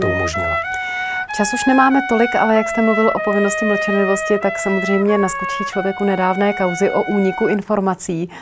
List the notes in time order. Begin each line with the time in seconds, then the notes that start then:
0.00 D#5
0.32 E5
0.63 F#5
1.28 G#5
1.90 F#5
2.54 E5
3.16 D#5
4.40 E5
5.07 C#5
5.72 F#5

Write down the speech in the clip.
to umožnila. Čas už nemáme tolik, ale jak jste mluvil o povinnosti mlčenlivosti, tak samozřejmě naskočí člověku nedávné kauzy o úniku informací.